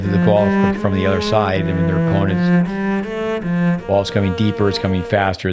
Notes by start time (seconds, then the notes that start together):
0.03 F3
0.36 G3
0.76 G#3
1.55 E3
2.27 F3
2.66 G3
3.03 A3
3.42 F3
3.79 A#3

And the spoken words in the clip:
the ball from the other side. I mean, their opponents, the ball's coming deeper, it's coming faster.